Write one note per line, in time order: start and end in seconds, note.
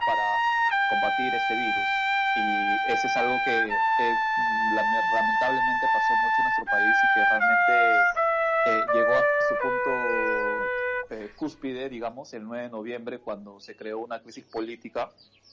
0.00 0.71 A#5
0.71 3.67 G5
3.68 6.65 A5
6.66 7.40 G5
7.40 8.14 F5
8.15 8.87 E5
8.87 9.60 D5
9.60 11.08 B4